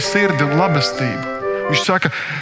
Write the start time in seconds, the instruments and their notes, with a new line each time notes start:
0.00 tuba G3, trombone G4, horn D5, trumpet A#5
0.47 tuba A3, trumpet F5
0.70 tuba B3
0.94 tuba C4, trumpet E5
1.20 horn C5
1.40 tuba G3, horn B4, trumpet D5
1.63 trombone F4